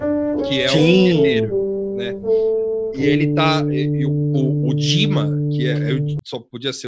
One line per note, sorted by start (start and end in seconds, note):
0.00 0.38 D4
0.38 0.75 C#4
0.75 1.12 B3
1.12 1.49 A3
1.49 2.23 G3
2.23 2.98 A3
2.99 6.17 D3